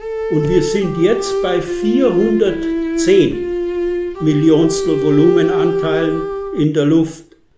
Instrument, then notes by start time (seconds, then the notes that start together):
viola
0.00 A4
0.81 G4
1.65 F4
2.45 E4
3.31 F4
4.15 G4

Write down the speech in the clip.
Und wir sind jetzt bei 410 Millionstel Volumenanteilen in der Luft.